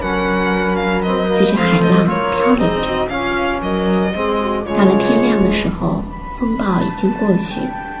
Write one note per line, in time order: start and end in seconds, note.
0.00 1.56 F#3
0.00 1.05 C#4
0.00 1.55 A#4
0.00 0.75 F#5
0.75 1.01 F5
1.02 1.28 C4
1.02 1.54 D#5
1.28 1.53 A#3
1.55 2.06 F3
1.55 2.05 C4
1.55 2.07 A4
1.55 1.81 F5
1.81 2.07 D#5
2.05 2.56 A#3
2.05 2.57 F4
2.05 2.58 A#4
2.05 2.59 C#5
2.56 3.08 C4
2.56 3.09 D#4
2.56 2.84 G#4
2.56 3.08 D#5
2.84 3.10 F#4
3.08 3.61 C#4
3.08 4.13 C#4
3.08 3.62 F4
3.08 3.60 F5
3.61 4.13 F#3
3.61 4.13 A#4
3.61 4.65 D#5
4.13 4.65 G#3
4.13 4.65 C4
4.13 4.40 G#4
4.41 4.63 F#4
4.63 5.68 C#3
4.63 5.71 G#3
4.63 5.67 F4
4.63 5.69 C#5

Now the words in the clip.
随着海浪漂流着，到了天亮的时候，风暴已经过去，